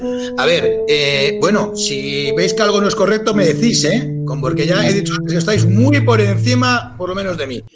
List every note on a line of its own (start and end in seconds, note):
0.00 0.56 B3
0.58 1.12 A3
1.12 2.23 G#3
2.23 3.31 A3
3.31 4.42 D3
4.42 5.54 E3
5.54 6.65 A2